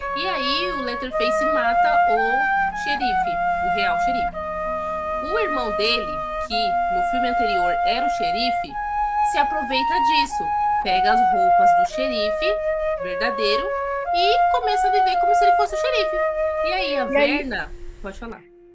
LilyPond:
\new Staff \with { instrumentName = "flute" } { \time 4/4 \tempo 4 = 111 cis''2 dis''4 f''4 | g''4 gis''8 fis''8 f''2 | dis''1 | f''1 |
gis''2 ais''4 gis''4 | fis''4 f''4 dis''2 | cis''2 f''4 fis''4 | f''4 dis''2 cis''4 | }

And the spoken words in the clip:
E aí o Letterface mata o xerife, o real xerife. O irmão dele, que no filme anterior era o xerife, se aproveita disso. Pega as roupas do xerife verdadeiro e começa a viver como se ele fosse o xerife. E aí a e Verna. Aí... Pode falar.